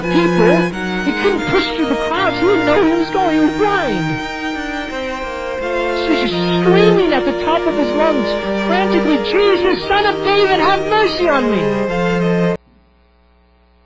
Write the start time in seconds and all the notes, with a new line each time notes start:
0.00 F3 F4 B4 G#5
0.71 F#3 D#4 A#4 F#5
1.06 G#3
1.37 A#3 F5
1.78 D#5
2.14 A#2 D4 F5
2.79 D#3 D#4 G5
4.19 D#4
4.54 D4
4.90 C4 C5
5.22 A#3
5.60 A3 F4 F5
6.30 F3 A#4 D#5
6.63 A4
6.98 A#3 A#4 D5
7.71 G#3
8.38 G3 G4
9.08 A#3 G#4
9.42 F4
9.76 D#3 G4 D#5
11.17 G#3 G#4 C5
11.52 G3
11.87 F3 A4 F5
12.20 D#5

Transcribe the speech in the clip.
people. He couldn't push through the crowds. He didn't know where he was going. He was blind. So he's just screaming at the top of his lungs, frantically, Jesus, son of David, have mercy on me.